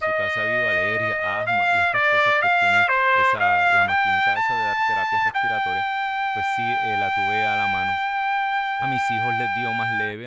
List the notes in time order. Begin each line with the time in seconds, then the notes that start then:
0.01 D#5
1.46 F5
1.93 D5
2.41 F5
2.88 C5
3.39 F5
3.88 G5
4.35 A5
5.34 G5